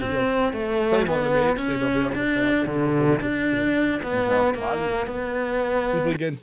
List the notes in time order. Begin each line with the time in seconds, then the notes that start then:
0.00 C4
0.52 A3
1.06 B3
1.56 C#4
2.14 D4
2.66 D3
3.20 D4
4.02 B3
4.54 A#3
5.06 B3